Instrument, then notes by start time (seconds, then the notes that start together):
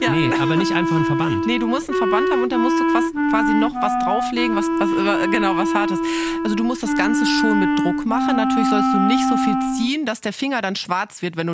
clarinet
0.00 E4
1.88 F#4
2.49 E4
3.11 D4
3.70 B3
4.32 E4
6.83 D4
8.06 C4